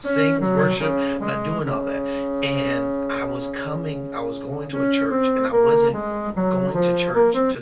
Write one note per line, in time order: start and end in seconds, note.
0.04 0.40 C#4
0.40 0.79 F#3
0.79 1.19 C#3
1.20 1.60 G#3
1.65 4.71 C#3
4.71 5.09 C#4
5.09 5.50 C4
5.51 5.91 A#3
5.91 6.32 G#3
6.35 6.73 F#3
6.73 7.13 F3
7.13 7.33 A#3
7.33 7.53 C4